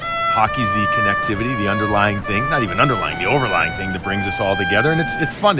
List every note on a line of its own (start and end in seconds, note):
0.00 0.42 E5
0.46 1.33 D5
1.33 2.22 C#5
2.23 2.66 D5
2.66 3.09 E5
3.09 3.98 F#5
4.02 5.35 G5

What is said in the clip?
hockey's the connectivity, the underlying thing, not even underlying, the overlying thing that brings us all together, and it's it's fun.